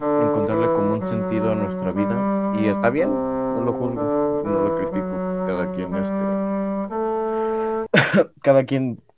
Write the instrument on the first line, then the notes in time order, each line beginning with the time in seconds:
bassoon
0.00 D3
0.48 E3
0.99 F#3
1.94 G3
2.96 C3
3.94 D3
4.43 E3
4.90 F#3
5.90 G3
6.89 A3